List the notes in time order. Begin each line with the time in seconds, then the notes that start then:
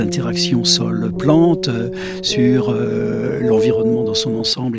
0.00 F3
1.15 F#3
2.31 G#3
3.40 A3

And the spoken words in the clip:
interactions sol-plante, sur euh, l'environnement dans son ensemble